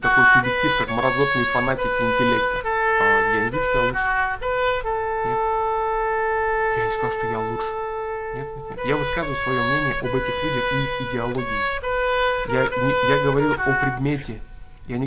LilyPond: \new Staff \with { instrumentName = "oboe" } { \time 4/4 \tempo 4 = 137 fis'4 b'4 cis''2 | b'2 a'2 | b'4 fis'4 b'4 a'4~ | a'1~ |
a'1 | b'4 cis''2 b'4~ | b'2 cis''4 b'4~ | b'8 ais'8 b'4. ais'8 fis'4 | }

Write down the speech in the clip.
такой субъектив, как мразотные фанатики интеллекта. Э, я не говорю, что я лучше. Нет. Я не сказал, что я лучше. Нет, нет, нет. Я высказываю свое мнение об этих людях и их идеологии. Я, не, я говорил о предмете. Я не